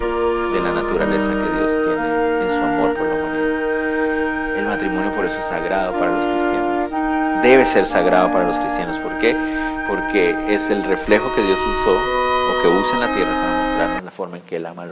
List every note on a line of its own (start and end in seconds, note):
0.00 0.48 A#3
0.00 0.98 F4
0.00 11.06 A#4
0.00 0.97 D5
0.49 0.97 G#3
0.97 1.46 G3
0.97 2.45 D#4
0.97 1.95 D#5
1.50 1.97 D#3
1.95 2.95 A#3
1.95 2.93 F5
2.45 2.94 D4
2.94 4.91 D#3
2.94 5.89 D#4
2.94 5.89 G5
4.91 5.89 D#4
5.89 6.89 D4
5.89 6.89 F4
5.89 6.87 F5
6.89 7.87 D#4
6.89 7.87 G5
7.87 8.85 A#3
7.87 8.85 D4
7.87 8.86 G#5
8.85 11.06 D#4
8.85 12.03 D#4
8.85 11.07 G5
11.06 13.01 F#4
11.06 13.99 D#5
11.06 12.04 A#5
12.03 13.00 B3
12.03 12.53 B5
12.55 13.04 A#5
13.00 13.99 C4
13.00 13.99 D#4
13.00 13.99 G#5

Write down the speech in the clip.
de la naturaleza que Dios tiene en su amor por la humanidad. El matrimonio por eso es sagrado para los cristianos. Debe ser sagrado para los cristianos. ¿Por qué? Porque es el reflejo que Dios usó o que usa en la tierra para mostrarnos la forma en que Él ama al